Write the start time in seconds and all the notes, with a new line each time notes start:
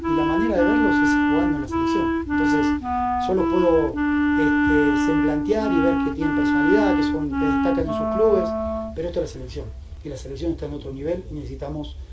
0.00 E4
0.54 D4
1.68 E4
2.26 D4
2.79 B3
3.34 E4
3.93 D4
5.58 C#4
6.17 D4
7.27 C#4
7.83 A3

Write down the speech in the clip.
Y la manera de verlos es jugando en la selección. Entonces, yo los puedo este, semblantear y ver que tienen personalidad, que, son, que destacan en sus clubes, pero esto es la selección. Y la selección está en otro nivel y necesitamos